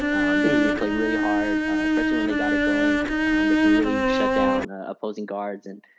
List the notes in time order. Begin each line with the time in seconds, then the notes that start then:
0.00 D4
0.79 D#4
2.29 D4
3.08 D#4
3.83 C4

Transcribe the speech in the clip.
Um, they, mm. they play really hard, uh, especially when they got it going. Um, they can really shut down uh, opposing guards, and